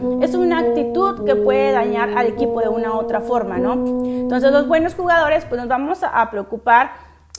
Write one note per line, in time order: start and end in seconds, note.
0.00 0.57 B3
0.57 1.16 A#3
1.17 2.35 G#3
2.35 3.53 A#3
3.55 4.73 B3